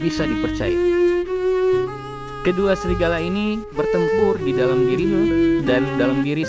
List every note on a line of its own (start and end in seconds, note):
0.00 0.62 D#4
0.62 1.25 F4
1.26 1.87 F#4
1.87 3.74 G#4
3.75 4.38 A4
4.38 5.01 F#4
5.01 5.63 E4
5.63 6.24 C#4